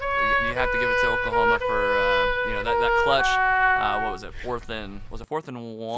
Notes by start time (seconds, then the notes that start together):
0.00 C#5
0.55 B4
1.31 A#4
1.60 B4
2.65 A#4
3.16 F#4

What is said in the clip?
you have to give it to Oklahoma for uh, you know that that clutch. Uh, what was it? Fourth and was it fourth and one?